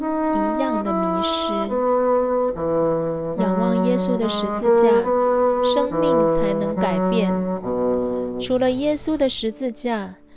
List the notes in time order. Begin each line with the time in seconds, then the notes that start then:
0.00 D#4
0.84 E4
1.68 B3
2.55 E3
3.36 F#3
4.19 G#3
4.62 A#3
5.02 B3
5.90 E3
6.75 F#3
7.61 B2